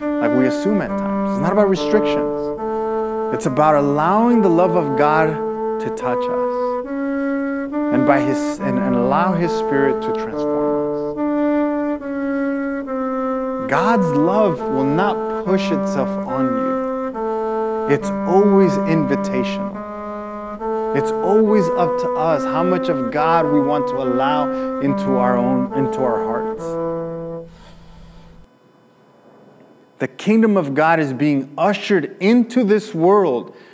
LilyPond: \new Staff \with { instrumentName = "bassoon" } { \time 4/4 \tempo 4 = 70 d'4 g4 d4 a4 | gis4 a2 b4 | cis'4 d'4 g4 a4 | d4 d'4 cis'4 c'4 |
b4 a4 g4 c'4 | a4 g2 gis4 | a4 b4 c'4 b4 | c'4 g4 a4 e4 | }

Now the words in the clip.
like we assume at times, it's not about restrictions. It's about allowing the love of God to touch us and, by his, and, and allow His Spirit to transform us. God's love will not push itself on you. It's always invitational. It's always up to us how much of God we want to allow into our own into our hearts. The kingdom of God is being ushered into this world